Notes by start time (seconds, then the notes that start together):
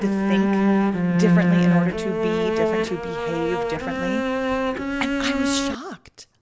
0.00 G3
0.93 F3
1.91 A3
2.86 A#3
3.80 C4
4.77 C#4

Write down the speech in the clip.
to think differently in order to be different, to behave differently. And I was shocked.